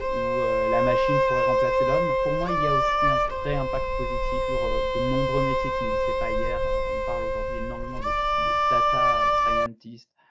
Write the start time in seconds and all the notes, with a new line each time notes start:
0.00 C5
2.46 D5
3.30 C5
8.02 D5